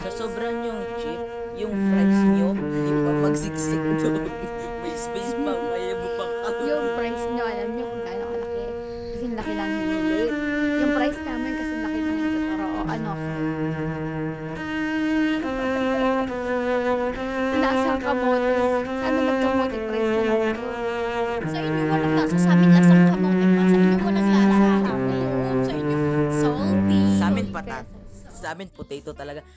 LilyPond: \new Staff \with { instrumentName = "cello" } { \time 4/4 \tempo 4 = 70 ais2 g4 d4 | dis4 ais2.~ | ais2. dis'4 | d'4 dis'2 dis4~ |
dis4 dis'4 c'4 b4 | c'4 b4 c'4 a4 | ais4 dis4 f4 fis4 | g4 c4 d4 g,4 | }